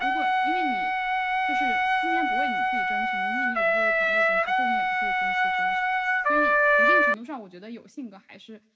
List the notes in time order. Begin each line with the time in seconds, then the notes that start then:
0.00 F#5
3.55 E5
4.46 F#5
6.24 D5